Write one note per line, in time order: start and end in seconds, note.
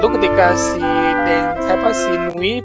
0.00 0.40 D4
0.00 0.43 F4
0.00 0.76 A4
0.00 0.79 D5
0.41 0.79 C4
0.41 0.76 E4
0.76 1.55 B3
0.76 1.52 D4
0.76 1.54 G4
0.76 1.17 G5
1.17 1.55 F5
1.53 2.30 C4
1.53 1.91 E4
1.53 2.30 C5
1.53 2.30 E5
1.94 2.30 F4